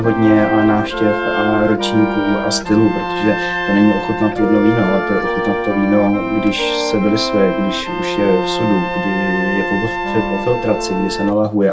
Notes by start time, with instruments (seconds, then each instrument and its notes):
0.00 bassoon C3, horn E4, oboe G4 C5
0.88 bassoon A3, horn F4, oboe C5 F5
1.76 bassoon G3, oboe A#4 G5
2.19 horn E4
2.62 bassoon F3, horn F4, oboe C5 A5
4.35 bassoon A#3, oboe D5 F5
4.80 bassoon A3
5.22 bassoon A#3, oboe G5
5.68 bassoon G3
6.11 bassoon C4, horn E4, oboe C5
6.53 bassoon A#3, horn D4
6.96 bassoon C4, horn E4
7.84 bassoon F3, horn F4, oboe A5
10.03 bassoon G3
10.47 bassoon A3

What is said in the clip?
hodně a návštěv a ročníků a stylů, protože to není ochutnat jedno víno, ale to je ochutnat to víno, když se byli své, když už už je v sudu, kdy je po, po filtraci, kdy se nalahuje